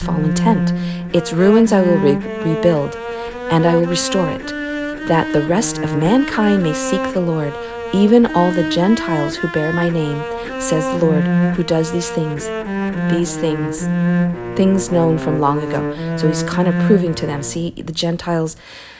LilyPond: \new Staff \with { instrumentName = "cello" } { \time 4/4 \tempo 4 = 109 f2 ais8 a8 g4 | a4 ais4 b4 c'4 | d'4 dis'4 dis4 dis'8 d'8 | c'4 ais2 dis'4 |
e'4 f'4 ais4 c'4 | f4 ais4. a8 g8 f8 | dis4 f4 ais,4 c4 | d4 e4 f4 ais,4 | }